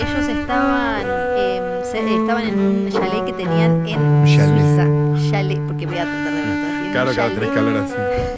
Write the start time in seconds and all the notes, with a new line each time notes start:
0.00 D4
0.48 C#4
1.01 B3
1.96 A3
2.46 G3
2.99 F#3
3.46 E3
3.93 D3
5.91 D4
7.41 C#4
7.89 B3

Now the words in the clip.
Ellos estaban, eh, se- estaban en un chalet que tenían en chalet. Suiza. Chalet, porque voy a tratar de hablar todo así. en Claro, un claro, tenés que hablar así. claro.